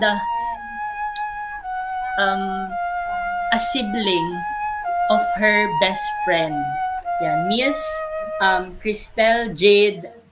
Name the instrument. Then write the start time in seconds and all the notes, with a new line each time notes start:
flute
0.00 A#5
0.54 G#5
1.61 F#5
2.69 F5
3.75 F#5
4.03 A#5
4.30 G#5
4.84 F5
5.41 A#5
5.92 G#5
6.47 F#5
7.04 F5
7.59 D#5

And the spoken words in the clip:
uh, um, a sibling of her best friend. Yan, Miss um, Cristel Jade